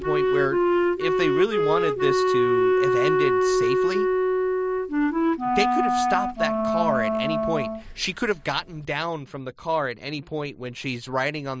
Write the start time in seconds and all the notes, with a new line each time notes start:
0.00 F#4
0.48 F4
0.96 F#4
1.48 G#4
1.96 F#4
4.88 D4
5.11 E4
5.37 B3
6.35 A3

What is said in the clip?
point where if they really wanted this to have ended safely, they could have stopped that car at any point. She could have gotten down from the car at any point when she's riding on